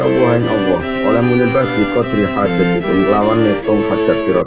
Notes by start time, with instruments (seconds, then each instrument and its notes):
0.00 cello A3, viola E4, violin A4 C5
0.39 cello B3, viola D4, violin G4 D5
0.78 viola C4, cello C4, violin E5
1.19 cello B3, viola D4, violin G5
1.40 viola C4
1.60 viola D4, violin F5
1.99 cello C4, viola C4, violin E5
2.42 cello F3, violin A4 F5
2.80 cello G3, viola A#3, violin G4 E5
3.00 cello A3, viola C4
3.20 cello A#3, viola D4, violin F4 D5
3.43 violin G4
3.61 cello A3, viola E4, violin A4 C#5
4.26 violin G4